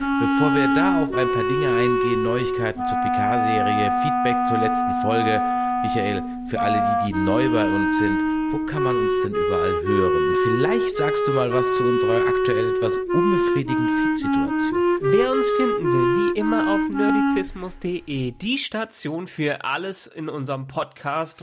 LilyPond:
\new Staff \with { instrumentName = "clarinet" } { \time 4/4 \tempo 4 = 110 cis'2 fis'2~ | fis'4 b2.~ | b1 | ais4 dis'2. |
fis'4 gis'4 fis'2 | gis'4 fis'2. | f'4 dis'4 cis'8 dis'8 f'8 g'8 | gis'4 f'4 dis'4 cis'4 | }